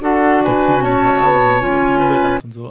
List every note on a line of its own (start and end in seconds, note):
0.00 0.80 D4
0.00 1.59 F#4
0.00 0.42 A4
0.00 0.42 F#5
0.43 0.83 B4
0.43 0.82 G#5
0.81 1.21 C#4
0.81 1.98 C#5
0.81 1.60 A5
1.23 1.61 B3
1.59 2.40 C#4
1.59 2.39 F4
1.59 2.40 G#5
1.98 2.38 B4